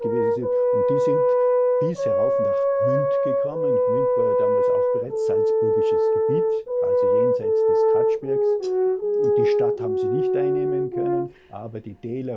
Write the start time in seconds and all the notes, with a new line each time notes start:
0.00 A#4
0.41 B4
1.95 C#5
3.51 B4
5.09 A4
6.66 B4
7.41 A4
8.21 G#4
8.59 F#4
8.98 G#4
9.76 F#4
10.91 F4